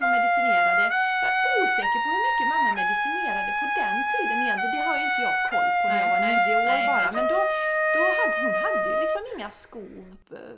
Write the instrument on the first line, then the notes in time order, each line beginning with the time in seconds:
trumpet
0.00 F5
0.90 F#5
1.82 A#5
2.76 G#5
4.57 F#5
5.51 F5
7.14 D#5